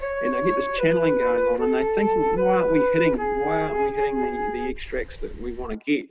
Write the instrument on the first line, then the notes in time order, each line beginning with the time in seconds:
flute
0.00 C#5
0.78 B4
1.59 A4
2.36 B4
3.17 G#4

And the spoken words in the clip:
and they get this channeling going on, and they're thinking, why aren't we hitting? Why aren't we hitting the the extracts that we want to get?